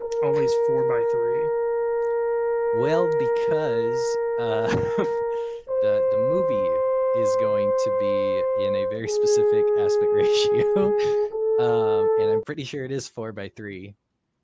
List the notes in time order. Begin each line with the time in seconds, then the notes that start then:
0.00 A#4
5.67 C5
9.03 G#4
11.31 A4